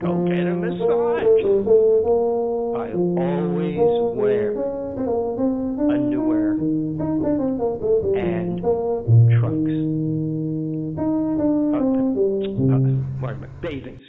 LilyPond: \new Staff \with { instrumentName = "tuba" } { \time 4/4 \tempo 4 = 148 f2 ais4 a8 g8 | a4 ais2~ ais16 f8.~ | f4~ f16 ais4 gis4 cis'8.~ | cis'16 c'16 ais8. c'4 d'4 dis'8.~ |
dis'16 dis4 dis'8 d'8 c'8 ais8 a8 g16~ | g16 f4 ais4 ais,4 dis8.~ | dis2. dis'4 | d'4 c'4 g4 c4 | }